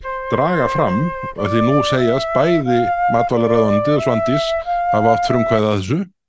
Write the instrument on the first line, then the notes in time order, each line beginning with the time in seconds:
flute
0.03 C5
1.37 D5
1.96 E5
2.64 F5
3.32 D5
3.97 E5
4.64 F5
5.28 E5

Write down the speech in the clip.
draga fram að því nú segjast bæði matvælaræðandi og svandís hafa haft frumkvæða þessu